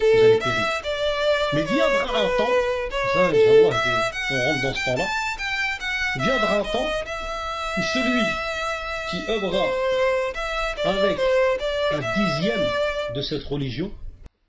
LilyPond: \new Staff \with { instrumentName = "violin" } { \time 4/4 \tempo 4 = 145 a'4 e''4 d''2 | cis''4 b'2 cis''4 | a'4 e''4 fis''4. g''8 | a''4 g''4 fis''4 e''4 |
dis''4 e''2.~ | e''2. c''4~ | c''4 e''4 d''4 c''4 | d''4 e''4 d''2 | }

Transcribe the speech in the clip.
Vous allez périr. Mais viendra un temps, ça, Inch'Allah, on rentre dans ce temps-là, viendra un temps où celui qui œuvrera avec un dixième de cette religion,